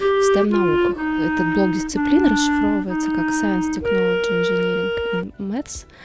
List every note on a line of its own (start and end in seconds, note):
0.00 0.46 G4
0.48 0.94 F4
0.94 1.89 D#4
1.93 2.86 D4
2.86 3.81 D#4
3.81 5.23 A#4